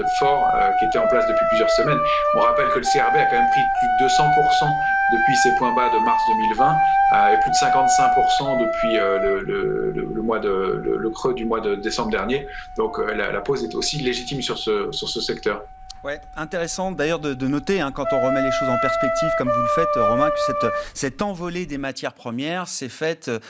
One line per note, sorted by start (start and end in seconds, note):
0.00 0.93 F#5
0.93 1.85 E5
1.85 2.79 D5
2.83 3.74 G5
3.74 4.65 F#5
4.65 5.59 G5
5.61 6.55 A5
6.56 7.47 G5
7.47 8.41 F#5
8.44 9.37 E5
9.37 18.03 F#5
18.03 19.43 E5
19.44 20.85 D5